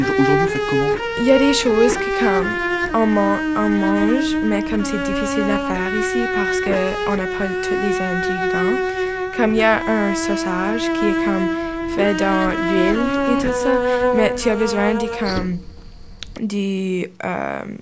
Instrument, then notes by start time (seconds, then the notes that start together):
cello
0.02 G4
0.48 G#4
0.96 A#4
1.66 G#4
1.95 G4
2.42 F4
2.88 D#4
4.79 C#4
5.74 F#4
6.73 G#4
7.18 F#4
9.58 E4
12.02 D#4
12.50 E4
12.94 C#4
13.46 B3
14.40 A#3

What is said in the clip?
Aujourd- Aujourd'hui, vous faites comment? Il y a des choses que comme on, man- on mange, mais comme c'est difficile à faire ici parce que on n'a pas tous les ingrédients. Comme il y a un sausage qui est comme fait dans l'huile et tout ça, mais tu as besoin de comme du euh,